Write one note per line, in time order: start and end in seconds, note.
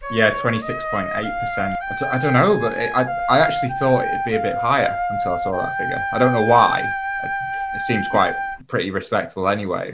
0.01 0.61 C#5
0.61 1.22 D#5
1.22 1.80 F5
1.80 2.41 G5
2.47 3.06 G#5
3.06 3.68 F5
3.68 4.29 G5
4.30 5.51 F5
5.51 8.57 G5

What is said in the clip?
Yeah, 26.8%. I d- I don't know, but it, I, I actually thought it'd be a bit higher until I saw that figure. I don't know why. It, seems quite pretty respectable anyway.